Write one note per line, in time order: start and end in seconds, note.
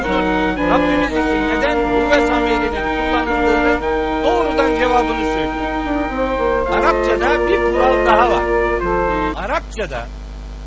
0.00 0.59 F#3
0.00 0.56 D#4
0.00 0.54 A#4
0.00 0.56 F#5
0.56 1.09 F3
0.56 1.08 D4
0.56 1.10 B4
0.56 1.10 G#5
1.08 1.36 D#3
1.08 1.62 D#4
1.08 6.13 A#4
1.08 1.64 F#5
1.38 1.64 G#3
1.64 2.72 A#3
1.64 2.72 D4
1.64 2.72 F5
2.72 3.26 D#4
2.72 3.25 D#4
2.72 3.26 G5
3.25 3.80 A#3
3.25 3.80 D4
3.25 3.80 F5
3.80 5.56 D#3
3.80 6.64 D#4
3.80 6.65 G5
5.58 5.84 D#4
5.84 6.08 D4
6.08 6.35 C4
6.08 7.19 C5
6.38 6.65 A#3
6.65 7.20 A3
6.65 9.09 F4
6.65 6.90 F5
6.90 7.17 D#5
7.18 7.73 A#3
7.18 7.73 A#4
7.18 7.72 D5
7.72 8.25 A3
7.72 8.25 C5
7.72 8.26 D#5
8.25 8.79 A#3
8.25 8.79 A#4
8.25 8.80 D5
8.80 9.34 F3
8.80 9.34 A4
8.80 9.34 C5
9.09 9.34 D#4